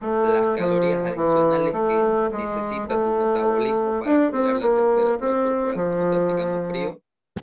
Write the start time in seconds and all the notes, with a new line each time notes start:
0.01 A3
0.58 F3
1.16 E3
1.72 A3
2.31 G#3
2.88 A3
4.05 D4
4.32 C4
4.61 A#3
5.20 C4
5.75 F3